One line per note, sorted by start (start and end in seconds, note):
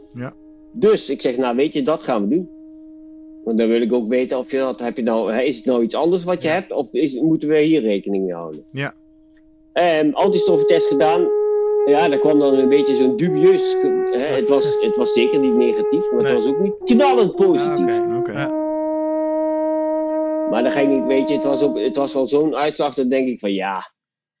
0.00 10.17 D#4
10.19 13.22 G#4
13.22 14.24 F#4
14.25 16.79 G#4
16.80 17.31 F#4
17.33 18.33 F4
18.33 22.40 D#4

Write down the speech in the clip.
Ja. Dus ik zeg, nou weet je, dat gaan we doen. Want dan wil ik ook weten of je dat, heb je nou, hè, is het nou iets anders wat je Ja. hebt, of is, moeten we hier rekening mee houden? Ja. Ehm, antistoffentest gedaan. Ja, daar kwam dan een beetje zo'n dubieus. ge- Hè, het, was, het was zeker niet negatief, maar Nee. het was ook niet knallend Ah, positief. Oké. Oké. Ja. Maar dan ging ik, weet je, het was, ook, het was wel zo'n uitslag, dan denk ik van ja,